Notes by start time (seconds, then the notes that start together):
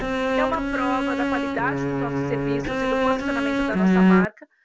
0.00 C4
0.54 C#4
1.58 C#3
2.67 C4
3.19 C#4
3.74 F#3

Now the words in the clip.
é uma prova da qualidade dos nossos serviços e do posicionamento da nossa marca,